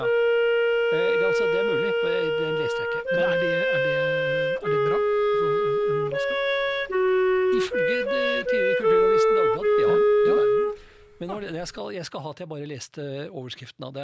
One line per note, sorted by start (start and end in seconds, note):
0.00 3.05 A#4
3.05 4.58 C5
4.62 6.10 G#4
6.10 6.87 C#5
6.89 7.66 F#4
7.71 8.05 B4
8.05 8.44 C#5
8.45 8.81 B4
8.81 9.58 A4
9.59 10.74 G#4